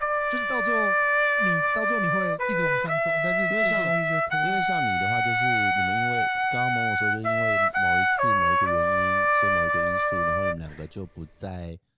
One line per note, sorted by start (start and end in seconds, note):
0.00 2.39 D5
2.39 2.87 B4
2.88 4.30 E5
4.30 7.20 F#5
7.24 7.72 E5
7.73 8.18 F#5
8.18 8.66 C#5
8.66 10.59 D5